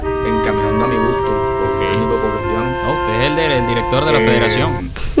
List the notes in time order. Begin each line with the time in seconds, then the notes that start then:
0.00 D#4 G4 D#5 A#5
0.61 C#5
1.21 E4 C5
2.39 F4 A5